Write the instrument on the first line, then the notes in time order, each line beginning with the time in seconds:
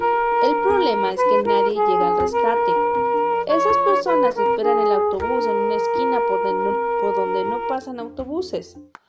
saxophone
0.00 A#4
1.16 B4
1.43 A#4
1.73 G#4
2.31 A#4
3.46 C#5
4.04 B4
4.34 A#4
4.58 G#4
5.18 A#4